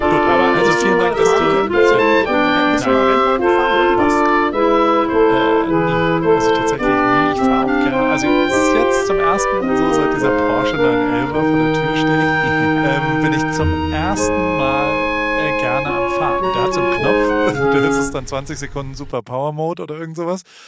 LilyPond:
<<
  \new Staff \with { instrumentName = "oboe" } { \time 4/4 \tempo 4 = 106 d''2 e''4 f''8 a''8 | g''4 e''4 c''4 d''4 | e''4 c''4 b'4 c''4 | d''4 e''8 f''8 g''2 |
d''4 dis''4 f''2 | g''1 | ais''4 gis''2.~ | gis''4 ais''8 gis''4 fis''8 f''4 | }
  \new Staff \with { instrumentName = "saxophone" } { \time 4/4 a'4 ais'2 c''4 | d''4 c''4 a'2 | b'4 a'4 gis'4 a'4 | g'2 c''8 b'8 c''4 |
d''8 b'8 g'4 c''4 ais'4~ | ais'1~ | ais'4 c''2. | cis''2 c''4 gis'4 | }
  \new Staff \with { instrumentName = "clarinet" } { \time 4/4 f'2 g'4 f'8 e'8 | d'4 g'4 f'2 | e'1 | d'4 c'8 d'8 dis'8 f'8 g'4~ |
g'4 dis'2 d'4 | dis'1~ | dis'1 | f'4 fis'8 f'8 dis'4 cis'4 | }
  \new Staff \with { instrumentName = "tuba" } { \time 4/4 d'8 c'8 ais4 a8 g8 a4 | b4 c'4 f'4 d'4 | gis4 a4 e4 a4 | b4 c'4. d'8 dis'8 f'8 |
g'4 c'8 ais8 gis4 ais4 | dis1 | e,4 gis2. | cis'4 fis4 gis4 cis4 | }
>>